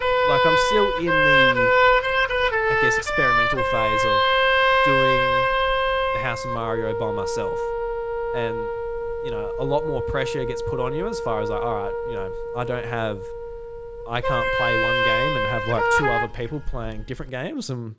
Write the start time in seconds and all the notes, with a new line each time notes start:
0.00 B4
1.06 C5
1.54 B4
2.02 C5
2.29 B4
2.51 A4
3.06 D5
3.56 C5
6.59 A#4
14.22 C5
15.76 A#4
16.01 G#4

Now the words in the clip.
like I'm still in the, I guess, experimental phase of doing the House of Mario by myself, and you know, a lot more pressure gets put on you as far as like, all right, you know, I don't have. I can't play one game and have like two other people playing different games, and